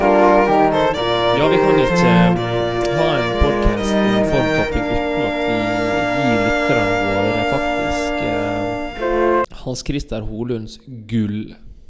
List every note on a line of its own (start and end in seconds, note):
0.00 0.46 A#3
0.00 0.47 D4
0.00 0.46 F4
0.00 0.70 A#4
0.46 0.95 D#3
0.46 0.94 D#4
0.46 0.70 G4
0.71 0.94 A4
0.71 0.94 C5
0.94 1.40 A#2
0.94 1.40 F4
0.94 1.89 A#4
0.94 1.41 D5
1.40 1.88 D#3
1.40 1.87 G4
1.40 2.35 C5
1.87 2.35 F3
1.87 3.75 F4
1.87 2.36 A4
2.35 2.82 A#2
2.35 8.97 A#4
2.35 3.77 D5
2.84 3.31 A#3
3.31 3.79 G#3
3.75 4.25 G3
3.75 4.69 D#4
3.75 4.24 D#5
4.25 4.70 D#3
4.25 4.71 G5
4.69 8.95 A#3
4.69 8.94 D4
4.69 9.44 F5
8.97 9.44 A3
8.97 9.44 F4
8.97 9.44 C5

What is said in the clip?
Ja, vi kan ikke um, ha en podkast om formtopping uten at vi gir lytterne våre faktisk Hans Christer Holunds gull